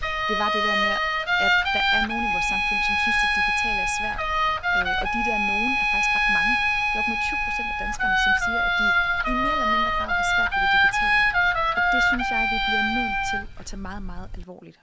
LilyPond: \new Staff \with { instrumentName = "oboe" } { \time 4/4 \tempo 4 = 143 dis''2. f''4 | g''4 gis''2.~ | gis''2 dis''4 f''8 fis''8 | gis''1~ |
gis''2. fis''4 | f''2 dis''2 | f''4 g''4 gis''4 f''8 e''8 | f''4 g''2. | }